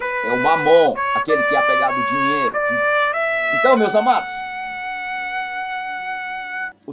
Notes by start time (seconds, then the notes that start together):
0.00 B4
0.95 C#5
1.28 D5
1.88 C#5
2.53 D5
3.13 E5
3.76 F#5